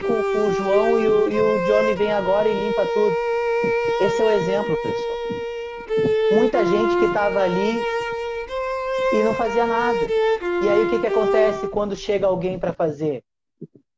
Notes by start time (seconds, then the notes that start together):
0.00 G4
1.31 C5
1.95 A#4
5.88 A4
6.53 F4
7.16 A#4
8.48 C5
9.44 A#4
10.07 A4
10.40 F4
11.07 G4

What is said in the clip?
com o João e o, e o Johnny vem agora e limpa tudo? Esse é o exemplo, pessoal muita gente que estava ali e não fazia nada. E aí o que, que acontece quando chega alguém para fazer?